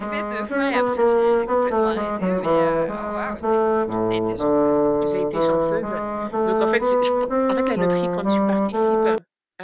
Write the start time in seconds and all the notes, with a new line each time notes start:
0.00 G#3
0.49 C#4
0.71 B3
0.96 A#3
1.47 B3
1.70 A3
1.95 G#3
2.20 F#3
2.42 E3
2.87 G#3
3.42 A3
3.86 A2
4.38 D3
5.32 E3
5.81 G#3
6.31 A3
6.79 B3
7.29 C4
7.75 F3
8.23 G3
8.71 A3